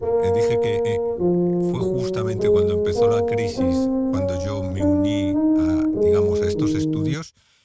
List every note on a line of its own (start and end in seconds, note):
0.01 1.19 A#3
1.19 1.78 F3
1.78 2.38 F#3
2.38 2.95 G#3
2.95 3.54 A#3
3.56 4.14 C4
4.14 4.74 C#4
4.79 5.33 D4
5.33 5.92 D#4
5.95 6.54 G#3
6.54 7.14 D#3